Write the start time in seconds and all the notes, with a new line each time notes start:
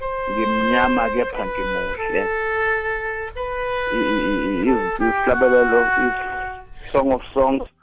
0.00 C5
1.33 B4
1.97 A4
3.35 B4
4.66 A4
4.99 G4
5.32 F#4